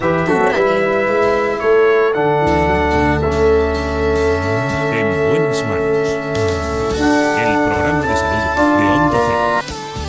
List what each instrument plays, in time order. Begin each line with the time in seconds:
0.00 tuba E3, trombone G4, horn B4, trumpet E5
0.26 tuba F#3, trombone F#4, horn A4
0.53 tuba G3, trombone E4, horn B4
1.07 tuba G#3
1.59 tuba A3, horn A4, trumpet C#5
2.13 tuba D3, trombone D4, trumpet F#5
2.41 tuba E3
2.67 tuba F#3
2.94 tuba D3
3.21 tuba A3, trombone C#4, trumpet E5
6.96 tuba D4, trombone D4, trumpet F#5
8.02 tuba C#4, trombone E4, trumpet A5
8.54 tuba D4, trombone F4, horn D5
9.10 tuba A#3, trumpet A#5